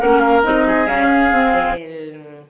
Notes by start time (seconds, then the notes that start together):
0.00 A#3 C#4 A#4 F#5
0.19 F5
0.43 C4 D#4 D#5
0.67 G#4
0.86 C#4 F5
1.31 C4